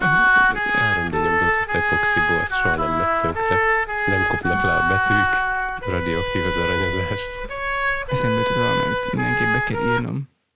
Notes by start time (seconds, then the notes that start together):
0.00 F#4
0.54 G#4
1.12 A4
1.67 G#4
2.50 F#4
2.77 E4
3.34 A4
3.87 G#4
4.42 F#4
5.81 B4
7.49 C#5
8.07 B4
9.16 G#4
9.72 A#4